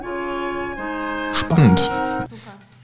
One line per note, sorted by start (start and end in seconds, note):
0.00 0.77 C#3
0.00 0.76 F4
0.00 0.75 C#5
0.00 1.50 G#5
0.75 1.52 G#3
0.75 1.51 D#4
0.75 1.49 C5
1.49 1.88 A#3
1.49 1.88 C#4
1.49 2.24 A#4
1.49 2.26 F#5
1.88 2.25 C4
1.88 2.26 D#4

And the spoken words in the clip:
Spannend. Super.